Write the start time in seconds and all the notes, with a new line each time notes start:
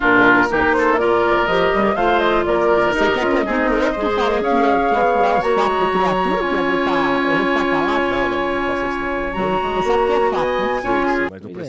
0.00 A#2 D4 F4 A#4
0.48 A#3 D#4 G4
0.72 A4 C5
0.98 F4 A#4 D5
1.46 F3 G4 D#5
1.73 G3
1.95 A3 F4 C5 F5
2.19 D#5
2.45 A#3 A#4 D5
2.92 D#4 G4 D#5
3.19 C#4 F4
3.45 C4 D#4 G#4
3.71 A#4
3.91 G#3 G#4 C5
4.40 C#4 C#5 F5
4.93 B3
5.40 A#3 F#4 A#5
5.65 G#3
5.91 F#3
6.37 C#4 F4 G#5
9.33 F#3 F#4 A#5
9.62 G#3
9.83 A#3
10.30 B3 D#5 G#5
10.82 C#4 F4 C#5
11.06 G#4